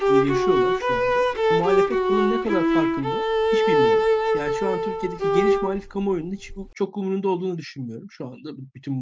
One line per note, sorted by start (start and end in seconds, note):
0.00 0.27 G4
0.28 0.80 F#4
0.80 1.35 B4
1.36 1.63 A4
1.63 1.90 G4
1.90 2.45 F#4
2.48 3.02 E4
3.02 5.18 A4
5.18 5.73 G4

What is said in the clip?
E, yaşıyorlar şu anda. Muhalefet bunun ne kadar farkında hiç bilmiyorum. Yani şu an Türkiye'deki geniş muhalif kamuoyunun hiç çok umurunda olduğunu düşünmüyorum şu anda bütün